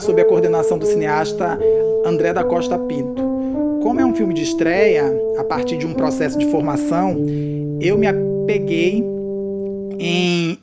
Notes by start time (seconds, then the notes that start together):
0.02 A3
0.78 G#3
1.58 A3
2.37 B3
3.15 C4
3.53 D4
3.94 E4
4.75 A3
5.53 B3
5.94 C4
6.32 D4
7.12 D3
7.93 G3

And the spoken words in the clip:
sob a coordenação do cineasta André da Costa Pinto. Como é um filme de estreia, a partir de um processo de formação, eu me apeguei em